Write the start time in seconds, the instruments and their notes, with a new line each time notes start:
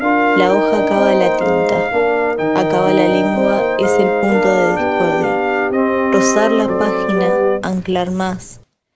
0.00 tuba D4, trombone F4, horn A#4, trumpet F5
0.48 tuba D#4, trombone D#4, trumpet G5
0.74 tuba D4
0.95 tuba C4, horn C5
1.18 tuba A#3
1.40 tuba G#3, trumpet F5
1.91 tuba A#3, trombone D4, horn A#4
2.36 tuba D#3, trombone D#4, trumpet G5
2.83 tuba D#4
3.09 tuba D4
3.33 tuba C4, horn C5
3.56 tuba A#3
3.82 tuba G#3, trumpet F5
4.28 tuba A#3, trombone D4, horn A#4
4.53 horn G#4
4.76 tuba B3, horn G4, trumpet G5
5.22 trumpet F5
5.70 tuba C4, trombone C4, trumpet D#5
6.65 tuba F#3, horn A4, trumpet D5
7.11 tuba G3, trombone B3, horn G4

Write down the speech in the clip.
La hoja acaba la tinta, acaba la lengua es el punto de discordia. Rozar la página, anclar más,